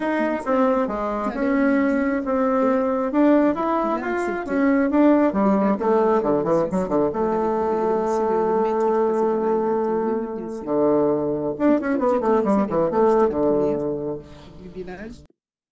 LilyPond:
\new Staff \with { instrumentName = "bassoon" } { \time 4/4 \tempo 4 = 135 dis'4 c'4 gis4 cis'4~ | cis'4 c'2 d'4 | e'4 f'4 cis'4 d'4 | g4 a4 d8 e8 fis8 d8 |
a1~ | a1 | d2 d'8 cis'8 b8 a8 | g8 e8 a4 d2 | }